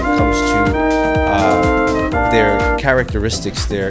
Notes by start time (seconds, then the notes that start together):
0.00 D4 F4 A#4 F5
0.70 D#4 G5
1.39 C4 A4 F5
1.94 D#5
2.10 A#3 D4 A#4 F5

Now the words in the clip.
it comes to uh, their characteristics, their